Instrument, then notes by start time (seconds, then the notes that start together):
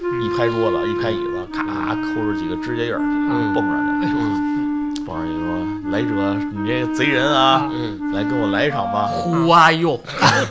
clarinet
0.00 F4
1.47 D#4
2.91 D4
5.08 D#4
5.80 D4
6.52 D#4
7.96 D4
8.65 A#3